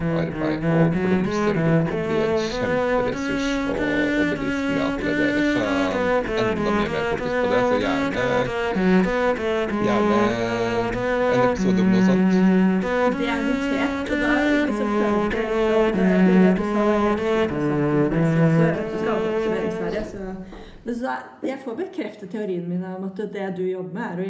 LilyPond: \new Staff \with { instrumentName = "cello" } { \time 4/4 \tempo 4 = 96 e8 dis8 e8 fis8 gis8 e8 a4 | b4 cis'4 d'4 cis'4 | d'4 cis'8 b8 a8 gis8 ais8 b8~ | b8 cis'8 b8 ais8 fis8 b8 a8 gis8~ |
gis8 ais4 b4 fis4.~ | fis8 b8 cis'4. d'4 gis8~ | gis8 a4 fis4 gis4 a8 | d4 e4 a2 | }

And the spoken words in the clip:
arbeid og blomstrer opp og blir en kjemperessurs, og, og bedriftene appellerer. Så enda mye mer fokus på det. Så gjerne, gjerne en episode om noe sånt. Det er notert, og da liksom følte jeg litt at det ble det du sa der helt på slutten og sagt underveis også Jeg vet du skal ha en oppsummeringsherre, så, men så jeg får bekreftet teorien min om at det du jobber med, er å